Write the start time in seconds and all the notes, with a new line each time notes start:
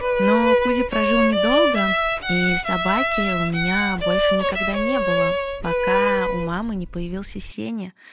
0.00 B4
0.91 C#5
1.32 D5
1.74 E5
2.22 F#5
2.64 E5
3.53 F#5
4.00 D5
4.41 C#5
4.54 E5
4.73 C#5
5.64 B4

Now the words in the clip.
Но Кузя прожил недолго, и собаки у меня больше никогда не было, пока у мамы не появился Сеня,